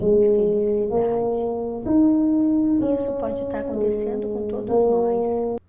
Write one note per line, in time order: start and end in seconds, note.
0.00 0.90 G#3
0.90 1.84 A#3
1.85 2.79 D#4
2.80 3.74 C#4
3.74 4.67 G#3
4.68 5.58 A#3